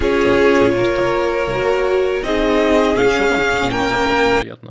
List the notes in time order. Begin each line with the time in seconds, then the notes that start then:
0.00 C#4 F4 G#4 C#5
0.73 A#3 A#4
1.50 F#4
2.22 C4 D#4 G#4 D#5
2.95 C#4 F5
3.70 A#3 A#4 G5